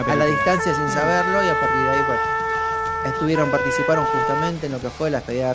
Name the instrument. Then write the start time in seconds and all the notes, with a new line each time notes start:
trumpet
0.00 C#5
0.58 A4
3.34 B4
3.93 A4